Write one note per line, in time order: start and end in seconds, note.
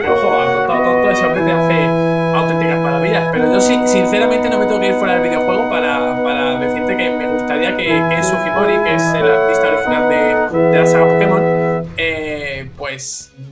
0.00 0.72 A#3
0.00 1.38 F#4
0.00 0.70 C#5
0.00 0.67 F#5
0.70 1.35 B3
0.70 8.85 B4
0.70 1.33 D#5
1.33 3.34 E3
1.33 3.37 E4
1.33 3.33 G#5
3.34 7.84 B3
3.34 7.85 D#4
3.34 7.85 F#5
7.85 8.19 E3
7.85 9.84 E4
7.85 9.20 G#5
8.20 8.53 F#3
8.54 8.86 G#3
8.85 9.18 E3
8.85 9.02 C#5
9.05 9.20 D#5
9.18 9.85 A3
9.18 9.85 C#5
9.18 10.52 F#5
9.84 10.50 B3
9.84 10.50 D#4
9.84 10.17 B4
10.17 10.50 A4
10.50 11.83 E3
10.50 11.83 B3
10.50 11.85 G#4
10.50 11.86 E5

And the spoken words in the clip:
Que ojo, a tonto a tonto, ese hombre te hace auténticas maravillas. Pero yo sí, sinceramente no me tengo que ir fuera del videojuego para, para decirte que me gustaría que, que Sugimori, que es el artista original de, de la saga Pokémon, eh, pues